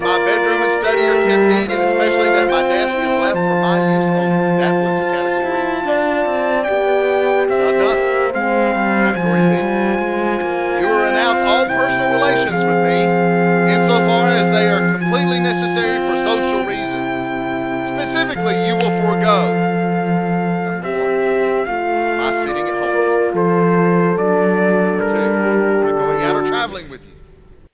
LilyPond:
<<
  \new Staff \with { instrumentName = "trumpet" } { \time 4/4 \tempo 4 = 72 d''4 e''4 f''4 g''4 | a''1 | g''4 e''4 f''4 gis''4~ | gis''4 g''8 f''8 g''4 f''4~ |
f''2 gis''4 g''4~ | g''2 f''2~ | f''4 e''4 f''4 d''4 | c''4 d''4 ais'4 a'4 | }
  \new Staff \with { instrumentName = "horn" } { \time 4/4 ais'2 c''2~ | c''2. d''4~ | d''4 c''2.~ | c''2~ c''8 ais'8 gis'4~ |
gis'2 c''2~ | c''1~ | c''2.~ c''8 ais'8 | a'2~ a'8 g'4 fis'8 | }
  \new Staff \with { instrumentName = "horn" } { \time 4/4 f'4 g'4 f'4. e'8 | f'1 | g'2 c'4 f'4~ | f'2 e'4 c'4~ |
c'2 f'2 | e'2 a'2~ | a'4 g'4 f'2~ | f'4 d'2. | }
  \new Staff \with { instrumentName = "cello" } { \time 4/4 ais4 a8 g8 a4 c'4 | f2 f'8 e'8 d'8 c'8 | b4 c'8 ais8 gis8 g8 f8 g8 | gis8 ais8 c'4 c4 f4~ |
f2. c'4 | c2 f2~ | f4 c'4 a4 ais4 | f4 fis4 g4 d4 | }
>>